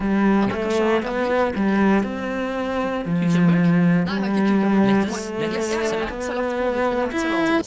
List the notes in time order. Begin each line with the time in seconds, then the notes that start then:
0.00 G3
0.52 A3
1.02 B3
1.55 G3
2.03 C4
3.05 F3
4.07 G3
5.06 A3
6.09 B3
7.11 E4